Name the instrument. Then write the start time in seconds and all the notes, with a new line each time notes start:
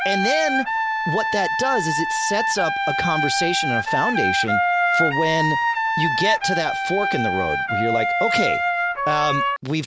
trumpet
0.00 G5
0.65 A5
2.56 G5
3.85 A5
4.14 G5
4.47 F5
5.11 A#5
5.74 A5
6.40 G5
7.67 F5
8.96 C#5